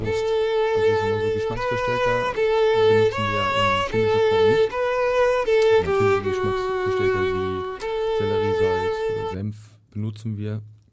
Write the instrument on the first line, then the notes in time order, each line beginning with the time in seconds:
violin
0.04 A4
1.56 B4
2.35 A4
3.11 C#5
3.91 A4
4.70 B4
5.45 A4
5.84 G4
6.23 F#4
7.80 A4